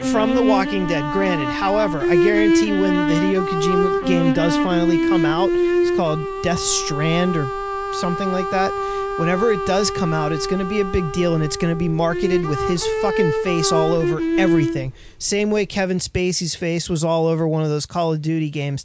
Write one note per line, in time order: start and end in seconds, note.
0.00 0.64 C4
0.64 1.99 D4
2.00 2.33 F4
2.33 2.66 E4
2.66 3.34 D4
3.35 4.02 G4
4.02 4.34 C4
4.34 4.68 D4
4.70 5.36 E4
5.36 6.03 F4
6.06 12.10 G4
12.10 12.43 F4
12.43 12.77 G4
12.81 13.45 A4
13.45 13.96 G4
13.99 14.16 F4
14.17 14.84 E4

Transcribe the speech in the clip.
game. from The Walking Dead. Granted, however, I guarantee when the Hideo Kojima game does finally come out, it's called Death Strand or something like that. Whenever it does come out, it's going to be a big deal and it's going to be marketed with his fucking face all over everything. Same way Kevin Spacey's face was all over one of those Call of Duty games